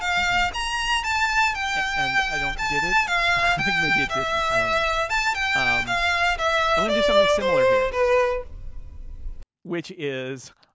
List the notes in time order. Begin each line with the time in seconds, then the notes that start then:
0.00 F5
0.53 A#5
1.03 A5
1.54 G5
2.58 A5
3.07 F5
3.58 G5
4.09 E5
5.09 A5
5.34 G5
5.87 F5
6.38 E5
6.88 D5
7.40 C5
7.92 B4